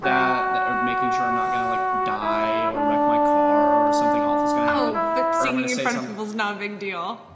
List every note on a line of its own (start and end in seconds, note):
0.02 2.20 F#4
2.20 2.74 E4
2.74 4.93 D4
4.93 5.48 E4